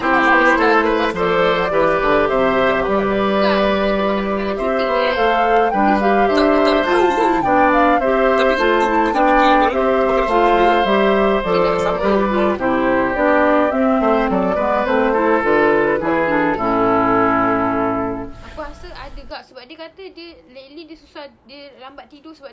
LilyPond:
<<
  \new Staff \with { instrumentName = "flute" } { \time 4/4 \tempo 4 = 105 c''2 d''2 | e''4 d''2. | e''4 f''4 g''8 f''8 e''4 | a''4 g''8 f''8 e''4 a''4 |
g''4 e''4 f''4 e''4 | d''2 c''4 d''4 | e''4 d''4 c''4 b'4~ | b'8 a'2.~ a'8 | }
  \new Staff \with { instrumentName = "oboe" } { \time 4/4 g'4 a'8 b'8 c''4 b'4 | c''4 b'2. | c''2 b'4 c''4~ | c''4 d''4 c''2 |
d''4 c''2.~ | c''4 b'4 g'2~ | g'8 c''8 a'8 b'4 a'4. | gis'4 e'2. | }
  \new Staff \with { instrumentName = "clarinet" } { \time 4/4 e'2 a'4 g'4~ | g'1~ | g'4 a'4 d'8 g'4. | f'8 e'8 d'4 g'4 f'8 e'8 |
d'4 g'4 f'4 g'4 | a'4 g'8 f'8 e'4 d'4 | c'4. b8 c'8 e'8 f'4 | e'8 d'8 cis'2. | }
  \new Staff \with { instrumentName = "bassoon" } { \time 4/4 c'8 b8 a4 f4 e8 d8 | c4 g2. | c'8 b8 a4 g4 d'4 | f'4 b4 c'4 a4 |
b4 c'4 a4 g4 | f4 g4 c4 b4 | c'8 a8 fis8 gis8 a4 d4 | e4 a,2. | }
>>